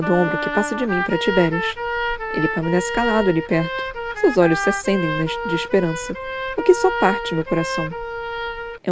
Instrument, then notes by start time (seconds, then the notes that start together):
oboe
0.01 D4
0.87 G4
1.08 A#4
1.50 A4
1.76 A#4
2.19 A4
2.61 A#4
3.50 C5
3.94 A#4
4.14 G#4
4.40 G4
4.84 C5
5.25 A#4
5.69 B4
6.14 C5
6.57 A#4
7.46 C5
7.90 A#4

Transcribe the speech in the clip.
do ombro que passa de mim para Tibérias. Ele permanece calado ali perto. Seus olhos se acendem de esperança, o que só parte meu coração. É